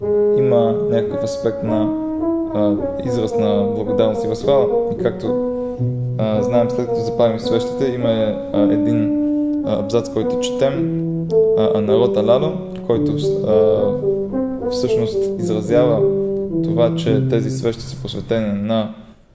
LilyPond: \new Staff \with { instrumentName = "tuba" } { \time 4/4 \tempo 4 = 109 gis2 cis'4 dis'4 | e'8 dis'8 cis'8 b8 ais4 b8 ais8 | gis8 ais8 fis8 b4 b,4 b8~ | b8 ais4 b4 cis'4 d'8~ |
d'4. cis'4 b4 e8~ | e8 a4 g4 fis4 d8 | g8 a8 b8 g8 c'8 b8 a8 g8 | f8 d8 g4 e4 c4 | }